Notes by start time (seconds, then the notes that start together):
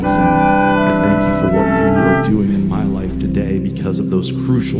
0.00 G3 D4 B4 G5
0.76 E5
1.50 A3 C#4 A4
1.94 G4